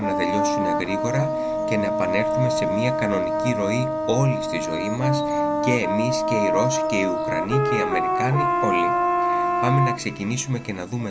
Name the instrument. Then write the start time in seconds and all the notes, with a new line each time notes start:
trombone
0.00 D4
0.83 D#4
4.98 D4
5.81 D#4
7.50 G#4
7.90 F#4
8.33 F4